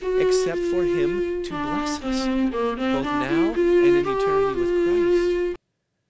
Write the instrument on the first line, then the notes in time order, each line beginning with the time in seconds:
viola
0.02 F#4
0.51 F4
1.50 D4
2.01 C4
2.52 A#3
2.77 C4
3.02 D4
3.28 E4
3.54 F4
4.04 G4
4.54 F4